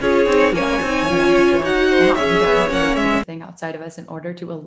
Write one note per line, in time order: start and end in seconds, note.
0.00 0.26 C#4
0.00 0.28 F4
0.00 0.55 G#4
0.00 0.54 C#5
0.26 0.52 C4
0.26 0.55 D#4
0.52 0.79 A#3
0.52 0.84 C#4
0.52 1.90 C#5
0.52 1.62 G#5
0.81 1.07 C4
0.81 1.09 D#4
1.07 1.61 C#4
1.07 1.63 F4
1.62 2.16 D#4
1.62 2.17 F#4
1.62 2.14 F#5
1.90 2.14 C5
2.14 2.44 C#4
2.14 2.68 G#4
2.14 3.22 C#5
2.14 2.68 E5
2.44 2.69 B3
2.68 2.96 A#3
2.68 3.22 C#4
2.68 2.95 F#5
2.95 3.23 G#3
2.95 3.22 E5